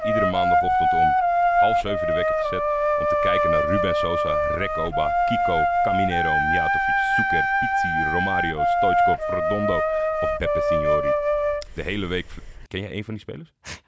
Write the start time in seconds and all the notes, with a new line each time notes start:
0.00 D#5
0.32 F5
0.61 F#5
1.21 F5
1.85 D#5
2.43 D5
4.58 D#5
4.91 F5
6.09 G5
8.55 F5
9.17 D#5
10.42 D5